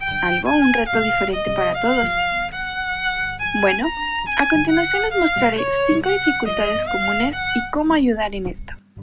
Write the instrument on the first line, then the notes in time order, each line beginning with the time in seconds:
violin
0.00 G5
0.45 G#5
0.86 F5
1.32 D#5
1.74 F5
2.51 F#5
3.38 G#5
3.83 A#5
4.26 G#5
4.68 F#5
5.10 F5
5.56 C#5
6.03 F#5
6.45 D#5
6.86 F5
7.32 F#5